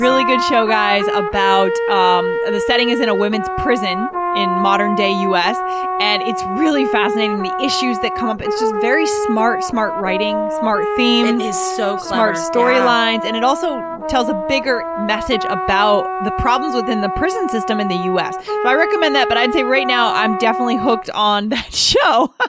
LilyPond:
\new Staff \with { instrumentName = "trombone" } { \time 4/4 \tempo 4 = 91 f'4 fis'8 gis'8 ais'2~ | ais'4 fis'4~ fis'16 f'4.~ f'16~ | f'16 fis'2 gis'4 fis'8.~ | fis'8. gis'16 a'16 gis'4 fis'8 e'8 dis'8.~ |
dis'16 gis'4 fis'4 e'4.~ e'16~ | e'4~ e'16 dis'4 e'4 fis'8.~ | fis'1 | gis'2 fis'2 | }